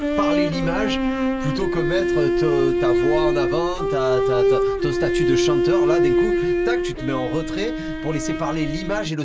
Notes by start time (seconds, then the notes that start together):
0.00 D4
0.51 C4
1.60 F4
3.76 G4
4.79 F4
6.96 D#4